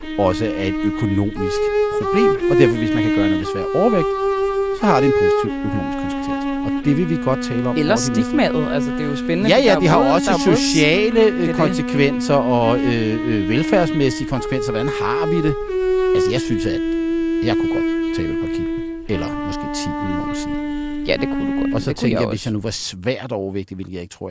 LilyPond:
\new Staff \with { instrumentName = "viola" } { \time 4/4 \tempo 4 = 88 dis'2 gis'4 g'8 f'8 | dis'4 g'2 gis'4 | cis'2 b2~ | b2 cis'2 |
b2~ b8 cis'8 dis'4~ | dis'4 gis'2 fis'4 | e'1 | d'2. cis'4 | }